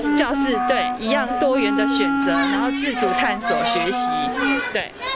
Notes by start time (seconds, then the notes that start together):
0.00 D4
0.29 C#4
0.50 B3
1.03 A3
1.25 B3
1.49 C#4
2.91 B3
3.40 A#3
3.88 B3
4.35 C#4